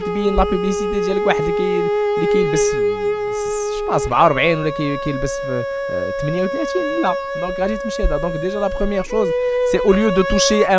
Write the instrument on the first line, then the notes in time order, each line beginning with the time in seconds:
violin
0.00 G#4
4.13 C#5
9.09 B4
9.88 C#5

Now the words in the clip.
تبين لا بوبليسيتي ديالك واحد اللي كي اللي كيلبس شبا 47 ولا كيلبس في 38 لا دونك غادي تمشي هذا دونك ديجا لا بروميير شوز سي او ليو دو توشي ان